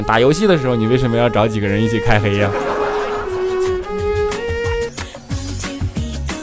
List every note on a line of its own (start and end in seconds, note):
0.00 1.63 G#4
1.63 2.16 A#4
2.16 3.25 G#4
3.25 3.80 F#4
3.84 4.37 G#4
4.37 4.89 A#4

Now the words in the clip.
打游戏的时候你为什么要找几个人一起开黑呀？